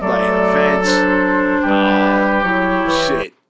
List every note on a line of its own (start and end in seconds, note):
0.00 1.62 F#3
0.00 0.81 A3
0.00 1.61 A4
0.00 0.82 D5
0.82 2.43 D4
0.82 1.65 C5
1.61 2.43 G3
1.61 3.23 G4
1.61 2.43 B4
2.43 2.84 F#3
2.43 3.23 E4
2.43 3.23 C#5
2.84 3.23 E3